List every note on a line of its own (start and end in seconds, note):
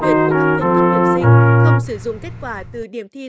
0.00 0.61 D#3
0.00 0.30 D#4
0.00 0.61 F#4
0.00 0.30 C5
0.30 0.59 C#4
0.30 0.60 A#4
0.59 1.21 F3
0.59 1.20 C4
0.59 1.83 F4
0.59 1.21 A4
1.22 1.82 A#2
1.22 1.83 C#4
1.22 1.83 A#4